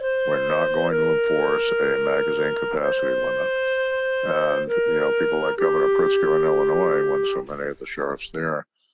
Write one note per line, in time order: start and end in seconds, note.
0.00 0.90 C5
0.90 2.78 A#4
2.80 4.67 C5
4.67 5.57 A#4
5.57 7.45 G4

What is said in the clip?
We're not going to enforce a magazine capacity limit. And, you know, people like Governor Pritzker in Illinois, when so many of the sheriffs there